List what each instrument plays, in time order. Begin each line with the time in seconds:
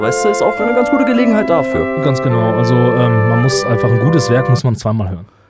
0.00 tuba A3, trombone F4, horn C5, trumpet F5
0.56 tuba B3, trombone D4, horn D5
1.11 tuba C4, trombone E4, trumpet E5
1.44 horn C5
1.73 trombone G4
2.28 tuba F3, trombone A4, trumpet D5
3.47 tuba G3, trombone G4, horn B4
4.04 trombone F4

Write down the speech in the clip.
Weißt du, ist auch eine ganz gute Gelegenheit dafür. Ganz genau. Also ähm, man muss einfach ein gutes Werk muss man zweimal hören.